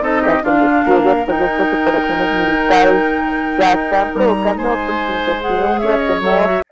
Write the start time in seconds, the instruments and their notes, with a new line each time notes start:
0.00 bassoon C4, clarinet D#4, oboe A4, flute D#5
0.22 oboe G4
0.42 bassoon D4, clarinet D4, oboe F4, flute F5
0.85 bassoon A#3, oboe A#4
1.26 bassoon D#4, clarinet D#4, flute G5
2.08 bassoon D#3
3.71 bassoon D#4
4.15 bassoon G3, flute A#5
4.57 bassoon G#3, oboe C5, flute G#5
5.40 clarinet G#4, flute F#5
5.78 bassoon C#4, oboe C#5, flute E5
5.98 flute D#5
6.21 bassoon F#3, clarinet A4, flute E5
6.44 clarinet F#4